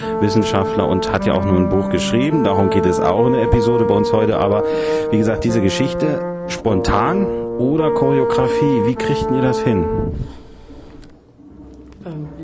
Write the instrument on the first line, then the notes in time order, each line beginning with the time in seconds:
bassoon
0.00 A3
1.17 G3
2.29 A3
3.14 A#3
4.31 D#3
5.45 F3
6.65 A#2
7.77 A#3
8.94 A3